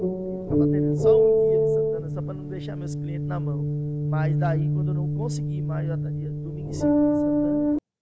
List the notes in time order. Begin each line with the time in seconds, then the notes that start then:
0.00 F#3
0.49 D3
1.01 A3
1.97 D3
6.80 D4